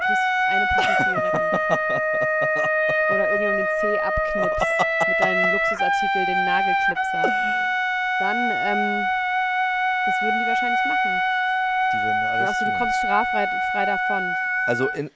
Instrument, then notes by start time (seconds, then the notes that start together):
trumpet
0.00 F#5
1.14 D#5
4.59 E5
5.78 G5
6.95 F#5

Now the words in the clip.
kriegst du eine Packung Zigaretten. Oder irgendjemand den Zeh abknipst mit deinem Luxusartikel, dem Nagelklipser. Dann, ähm, das würden die wahrscheinlich machen. Die würden ja Und alles auch so, du tun. kommst straffrei frei davon. Also in,